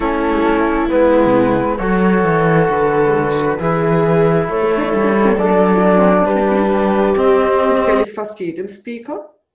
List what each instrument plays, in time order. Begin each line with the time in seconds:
0.00 cello A3, trombone C#4, viola E4, flute A4
0.89 cello G#3, trombone B3, flute B4
1.77 cello F#3, trombone F#4, viola A4, flute C#5
2.23 cello E3
2.69 cello D3, flute B4
3.58 cello E3, trombone E4, viola G#4
4.49 cello A3, viola A4, flute C#5
4.93 cello G3
5.36 cello F#3, trombone D4, flute D5
6.24 cello G3, viola G4, flute B4
7.15 trombone C4, cello C4, flute D#5